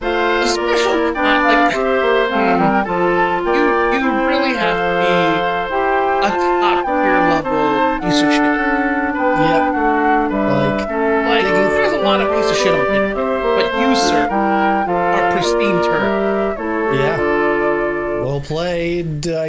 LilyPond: <<
  \new Staff \with { instrumentName = "flute" } { \time 4/4 \tempo 4 = 105 f''4 d''4 g''8 f''8 e''4 | f''8 g''8 a''4 g''2 | f''2 g''4 a''4 | g''4 a''4 fis''2 |
g''4 fis''4 e''2 | d''2. e''4 | f''4 g''4 f''4 d''4 | e''4 cis''4 d''2 | }
  \new Staff \with { instrumentName = "oboe" } { \time 4/4 c''4 ais'4 d''4 c''4~ | c''8 ais'8 a'4 d''4 c''4~ | c''1 | d''4 c''4 a'2 |
b'4 fis'4 b'4 a'4~ | a'4 b'8 c''8 d''4 c''4~ | c''4 ais'4 a'4 ais'4~ | ais'4 a'2. | }
  \new Staff \with { instrumentName = "clarinet" } { \time 4/4 f'4. e'8 d'4 g'4 | c'4 f'2 e'4 | a'2 g'4 f'4 | d'4 dis'4 d'2~ |
d'2. cis'4 | fis'4 g'2. | c'8 d'8 e'4 f'2 | g'4 e'8 g'8 f'2 | }
  \new Staff \with { instrumentName = "bassoon" } { \time 4/4 a4 ais4 b4 c'8 ais8 | a8 g8 f4 ais4 c'4 | f2 e'4 f'4 | b4 c'4 d'4 cis'4 |
b4 a4 g4 a4 | d4 g8 a8 b8 g8 c'8 ais8 | a4 g4 f4 ais4 | g4 a4 d2 | }
>>